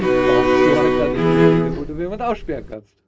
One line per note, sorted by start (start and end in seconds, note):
0.00 1.16 B2
0.00 1.14 D#4
0.00 1.14 F#4
0.00 1.15 B4
1.14 1.73 E3
1.14 1.72 B3
1.14 1.72 E4
1.14 1.74 G#4